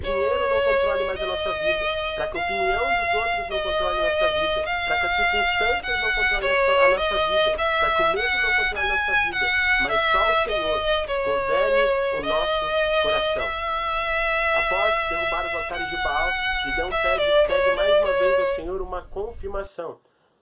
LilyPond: \new Staff \with { instrumentName = "violin" } { \time 4/4 \tempo 4 = 103 cis''2 dis''2 | f''2 dis''2 | f''2 fis''4 cis''4 | dis''4 e''4 fis''4 gis''4 |
fis''4 e''4 dis''4 cis''4~ | cis''4 dis''2 e''4~ | e''2. fis''4~ | fis''4 e''8 d''8 cis''8 d''8 cis''4 | }